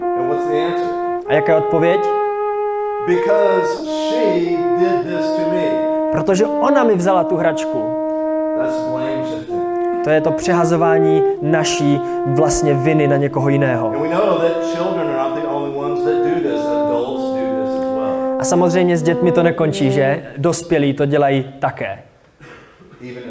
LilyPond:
\new Staff \with { instrumentName = "horn" } { \time 4/4 \tempo 4 = 95 f'2 gis'2~ | gis'4 ais'4 dis'4 f'4 | dis'2 d'4 dis'4~ | dis'2. f'4 |
dis'8 f'8 g'4 f'2~ | f'4 e'2.~ | e'4 f'4 d'4 c'4~ | c'2 b4 g4 | }